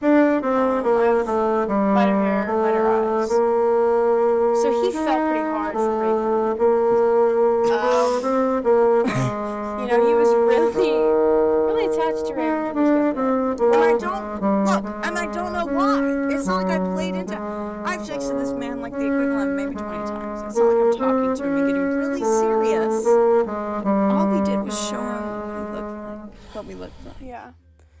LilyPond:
\new Staff \with { instrumentName = "bassoon" } { \time 4/4 \tempo 4 = 73 d'8 c'8 ais8 a8 g4 a4 | ais2 dis'4 a4 | ais4. b8 c'8 ais8 gis4 | ais4 dis2 dis'8 d'8 |
c'8 ais8 gis8 g8 gis4 cis'4 | fis4 gis4 cis4 cis'4 | gis4 ais8 c'8 cis'4 a4 | ais8 gis8 g4 gis2 | }